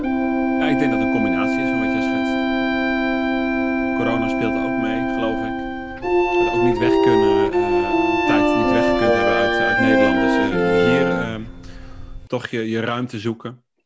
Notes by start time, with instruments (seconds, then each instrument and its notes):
0.00 tuba C4, horn E4, violin C5, oboe G5
6.01 tuba F4, horn F4, oboe A5
6.75 tuba E4, horn G4, oboe A#5
7.50 horn F4, tuba F4, oboe A5
7.89 tuba E4
8.24 tuba D4, violin D5
8.63 tuba C4
9.00 tuba A#3, oboe G5
9.76 tuba C4, horn E4, violin C5
10.14 violin A#4
10.50 tuba F3, horn C4, violin A4, oboe F5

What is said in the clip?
Ja, ik denk dat het een combinatie is van wat jij schetst. Corona speelt ook mee, geloof ik. Dat ook niet weg kunnen, eh, een tijd niet weggekund hebben uit, uit Nederland. Dus eh, hier eh, toch je, je ruimte zoeken.